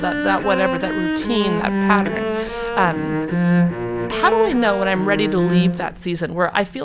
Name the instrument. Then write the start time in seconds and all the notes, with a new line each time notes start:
cello
0.00 D4
0.42 C4
0.80 D#4
1.23 G#3
1.64 G3
2.07 A3
2.46 A#3
2.87 D#3
3.30 F3
3.70 A#2
4.10 A3
4.53 A#3
4.96 D#3
5.36 F3